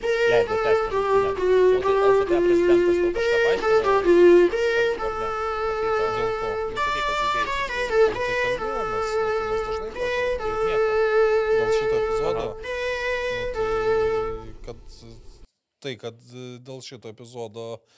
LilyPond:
\new Staff \with { instrumentName = "viola" } { \time 4/4 \tempo 4 = 133 ais'4 a'4 g'4 fis'4 | g'4 f'2 ais'4 | a'8 g'8 f'4 ais'4 a'4~ | a'2. d''4~ |
d''8 cis''8 b'8 a'8 b'4 a'4~ | a'2 b'4 a'4~ | a'1 | b'2 a'2 | }